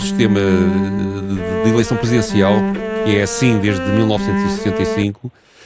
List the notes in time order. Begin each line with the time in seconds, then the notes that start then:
0.00 G3
1.38 A3
1.82 A#3
2.06 A3
2.28 G3
2.77 A3
3.20 A#3
3.66 C4
4.16 G3
4.57 A3